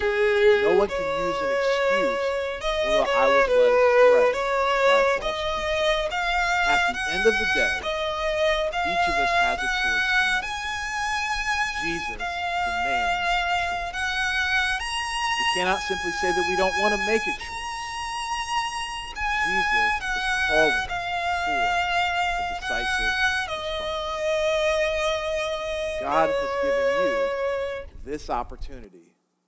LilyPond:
\new Staff \with { instrumentName = "violin" } { \time 4/4 \tempo 4 = 69 gis'4 cis''2 dis''8 cis''8 | b'4 cis''4 dis''4 f''4 | fis''4 dis''4 f''4 fis''4 | gis''2 f''2 |
fis''4 ais''4 gis''2 | ais''2 gis''4 fis''4 | f''2 fis''4 dis''4~ | dis''2 cis''2 | }